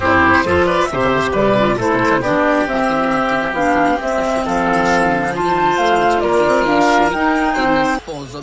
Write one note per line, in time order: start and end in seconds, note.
0.00 0.43 C4
0.00 0.45 E4
0.00 0.44 G4
0.00 0.65 C5
0.43 0.88 F3
0.43 0.90 F4
0.43 0.65 A4
0.65 0.88 B4
0.65 0.84 D5
0.84 1.33 C3
0.84 1.29 E5
0.91 1.57 G4
0.91 1.31 C5
1.31 1.76 G3
1.31 1.76 B4
1.31 1.79 D5
1.58 1.79 F4
1.76 2.20 A3
1.76 2.23 E4
1.76 2.20 A4
1.76 2.22 C5
2.20 2.65 B3
2.20 2.68 D4
2.20 4.42 G4
2.20 2.67 D5
2.67 3.52 C4
2.67 3.56 C4
2.67 3.54 E5
3.52 3.97 B3
3.52 3.97 D4
3.52 3.99 F5
3.97 5.30 C4
3.97 4.46 C4
3.97 4.44 E5
4.44 5.78 F3
4.44 5.33 A4
4.44 5.34 F5
5.34 7.12 F4
5.34 6.22 C5
5.34 5.77 A5
5.77 6.21 A3
5.77 6.20 F5
6.20 6.44 A#3
6.20 7.53 A#4
6.20 6.64 D5
6.47 6.66 C4
6.66 7.11 D4
6.66 7.10 F5
7.12 7.56 D#4
7.12 7.99 D#4
7.12 7.99 G5
7.53 7.99 C4
7.53 7.97 C5